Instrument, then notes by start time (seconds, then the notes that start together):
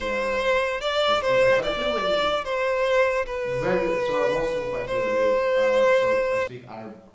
violin
0.00 C5
0.81 D5
1.21 C5
1.63 D5
2.44 C5
3.25 B4
4.86 C5